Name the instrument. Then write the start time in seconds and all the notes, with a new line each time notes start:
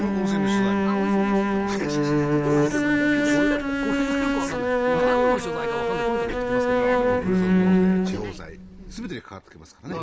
cello
0.00 G3
1.82 D3
2.71 D4
3.60 C#4
4.51 B3
5.39 A#3
6.32 B3
7.23 F#3